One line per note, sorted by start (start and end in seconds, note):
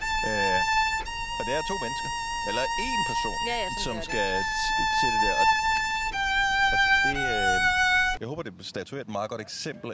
0.00 1.02 A5
1.05 4.08 A#5
4.08 6.12 A5
6.12 7.14 G5
7.14 8.16 F#5